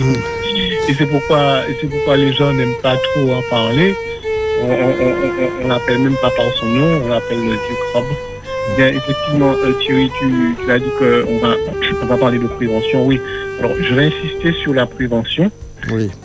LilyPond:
\new Staff \with { instrumentName = "violin" } { \time 4/4 \tempo 4 = 128 ais'4. a'8 ais'2 | a'4 ais'4 c''4 ais'4~ | ais'4 a'4 f'2 | ais'4 c''4 cis''4 b'4~ |
b'2 c''4 d''4 | g'4 a'8 b'8 e'8 fis'8 gis'4 | a'4 g'2 a'4 | g'1 | }